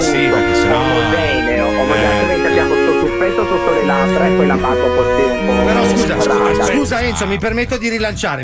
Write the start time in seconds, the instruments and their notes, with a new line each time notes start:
0.00 cello D4, viola F4, violin A#4 F5
0.78 viola D#4, cello D#4, violin G5
1.54 cello G#3, violin C5 G#5
2.30 cello C#4, viola F4, violin G#4
3.05 cello A#3, violin A#4 C#5
3.81 cello F#3, viola F#4
4.58 cello B3, violin B4 D#5
5.33 cello G3, viola D#4, violin A#4
6.11 cello G#3, violin G#4 B4